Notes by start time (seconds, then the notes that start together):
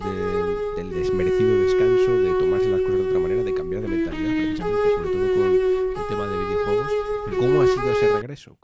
0.01 G#4
0.90 F#4
3.86 E4
4.12 D#4
4.60 G#4
5.03 F#4
5.95 G#4
7.32 F#4
7.76 G#4